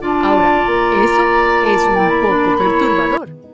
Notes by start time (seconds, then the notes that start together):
0.00 D4 F4 D5 A5
0.66 A#3 A#5
1.63 A5
1.94 E4 G5
2.09 B5
2.27 D4
2.58 E4 C#5